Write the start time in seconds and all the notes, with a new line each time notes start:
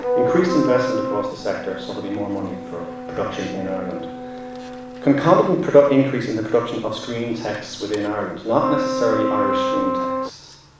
0.00 B3
0.46 C4
1.31 B3
8.59 C4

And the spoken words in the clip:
Increased investment across the sector, so there'll be more money for production in Ireland. Concomitant produ- increase in the production of screen texts within Ireland, not necessarily Irish screen texts.